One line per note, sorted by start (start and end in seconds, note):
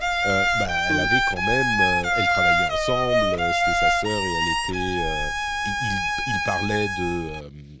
0.00 0.67 F5
0.68 1.35 G5
1.36 2.03 G#5
2.03 2.69 F5
2.69 3.36 D#5
3.38 4.04 F5
4.04 4.71 A#5
4.73 7.41 G#5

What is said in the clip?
Euh, bah, elle avait quand même, euh, elle travaillait ensemble, euh, c'était sa sœur et elle était, il, il, parlait de,